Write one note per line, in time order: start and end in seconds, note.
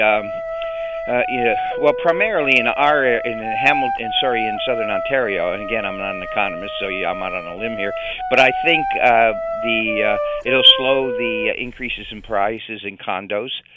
0.00 1.14 E5
1.15 1.71 F#5
1.71 2.28 B4
2.32 3.41 E5
3.41 3.98 G5
4.00 4.56 F#5
4.56 5.13 E5
5.14 7.56 D#5
7.56 8.13 E5
8.15 8.72 F#5
8.73 8.97 G5
8.97 9.26 F#5
9.26 9.83 E5
9.84 10.42 D5
10.45 11.00 C5
11.00 11.57 B4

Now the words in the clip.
Um, uh, yeah, well, primarily in our in Hamilton, sorry, in Southern Ontario. And again, I'm not an economist, so yeah, I'm out on a limb here. But I think uh, the uh, it'll slow the uh, increases in prices in condos